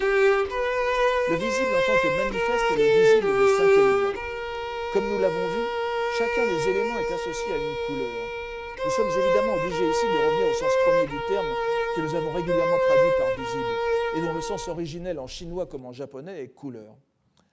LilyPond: \new Staff \with { instrumentName = "violin" } { \time 4/4 \tempo 4 = 130 g'4 b'2 c''4~ | c''4 ais'4 a'4 g'4~ | g'4 ais'2.~ | ais'1~ |
ais'2. c''4~ | c''4 ais'2 c''4 | ais'2. c''4~ | c''4 ais'2. | }